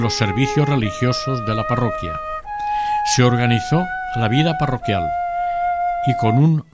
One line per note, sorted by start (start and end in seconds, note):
0.00 0.78 G#4
0.81 2.41 D#5
2.44 3.19 G#5
3.19 4.79 F#5
4.80 6.40 F5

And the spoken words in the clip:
los servicios religiosos de la parroquia. Se organizó la vida parroquial y con un